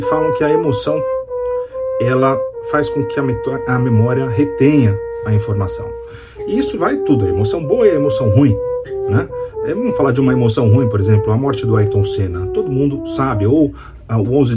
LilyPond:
\new Staff \with { instrumentName = "horn" } { \time 4/4 \tempo 4 = 142 b'4 a'8 b'8 c''4 b'4 | c''2 ais'2~ | ais'1~ | ais'2. gis'4 |
g'2 c''2 | b'4 g'4 b'8 a'8 b'4 | a'4 b'4 a'4 g'4~ | g'4 fis'4. e'4 dis'8 | }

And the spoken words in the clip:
falam que a emoção ela faz com que a, a memória retenha a informação. E isso vai tudo, a emoção boa e a emoção ruim, né? É, vamos falar de uma emoção ruim, por exemplo, a morte do Ayrton Senna. Todo mundo sabe, ou ah, o 11